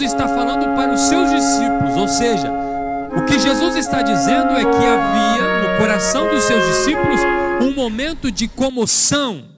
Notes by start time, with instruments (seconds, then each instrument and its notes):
0.00 bassoon C#3, clarinet C#4, oboe G#4, flute F5
3.08 bassoon C4, clarinet D#4, flute G#5
3.84 clarinet C#4, bassoon C#4, flute F5
4.23 bassoon C4
4.60 bassoon A#3, oboe C#5, flute F#5
4.99 bassoon G#3, flute F5
5.36 bassoon F#3, clarinet A#4, flute D#5
6.17 bassoon G#3, clarinet G#4, oboe C5
6.52 clarinet F#4
6.91 bassoon C#3, clarinet F4, oboe G#4, flute C#5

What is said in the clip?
está falando para os seus discípulos, ou seja, o que Jesus está dizendo é que havia no coração dos seus discípulos um momento de comoção